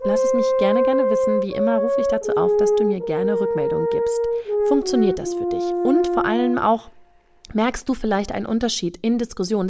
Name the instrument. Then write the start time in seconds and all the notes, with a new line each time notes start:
horn
0.00 C5
1.48 C#5
2.21 G#4
2.99 A#4
4.45 G#4
4.81 F#4
5.21 F4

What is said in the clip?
Lass es mich gerne, gerne wissen. Wie immer rufe ich dazu auf, dass du mir gerne Rückmeldungen gibst. Funktioniert das für dich? Und vor allem auch, Merkst du vielleicht einen Unterschied in Diskussionen?